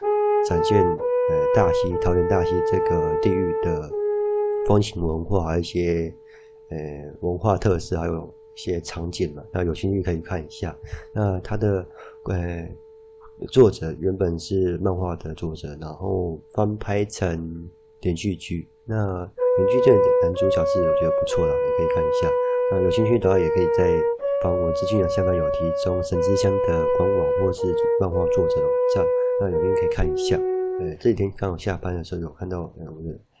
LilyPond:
\new Staff \with { instrumentName = "horn" } { \time 4/4 \tempo 4 = 62 gis'8 a'8 b'4 a'2 | gis'4 a'2.~ | a'1~ | a'1~ |
a'1 | b'4 cis''4 b'2 | ais'4 cis''2 b'4~ | b'8 ais'8 b'4. ais'8 fis'4 | }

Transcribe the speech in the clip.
展现呃大溪桃园大溪这个地域的风情文化，还有一些呃文化特色，还有一些场景嘛。那有兴趣可以看一下。那他的呃作者原本是漫画的作者，然后翻拍成连续剧。那连续剧的男主角是我觉得不错的，也可以看一下。那有兴趣的话，也可以在。帮我资讯栏下方有提供神之乡的官网或是漫画作者的网站，那有兴趣可以看一下。呃，这几天刚好下班的时候有看到，呃，我的